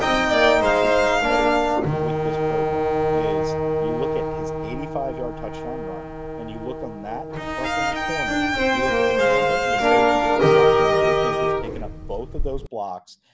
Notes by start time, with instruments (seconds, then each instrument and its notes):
0.00 double bass C4, trombone D#4, violin D#5 G5
0.29 double bass A#3, violin D5
0.61 double bass G#3, violin C5 F5
1.21 double bass A#3, trombone D4, violin A#4
1.83 double bass D#3, trombone D#4, violin G5
7.36 double bass D#4
7.64 violin F5
7.95 violin G5
8.27 double bass D4
8.53 double bass C4, violin C5
8.89 double bass A#3
9.17 double bass G#3, violin F5
9.78 double bass A#3, trombone D4, violin A#4
10.39 double bass D#3, trombone G4, violin D#5